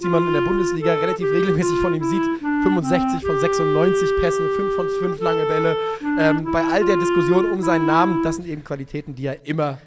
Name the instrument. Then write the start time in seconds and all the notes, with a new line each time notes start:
clarinet
0.00 F4
0.78 A4
1.19 G4
1.58 F4
1.97 E4
2.40 D4
2.79 C4
3.21 G4
5.17 A4
6.00 D4
6.42 E4
6.77 F4
7.59 E4